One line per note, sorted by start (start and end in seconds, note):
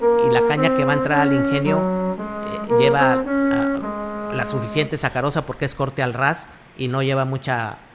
0.00 0.54 A#3
0.55 1.09 C4
1.10 1.64 C#4
1.65 2.16 F#3
2.16 2.68 G#3
2.68 2.95 A#3
2.97 3.24 C4
3.24 3.78 C#4
3.81 4.89 G#3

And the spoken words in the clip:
y la caña que va a entrar al ingenio eh, lleva la suficiente sacarosa porque es corte al ras y no lleva mucha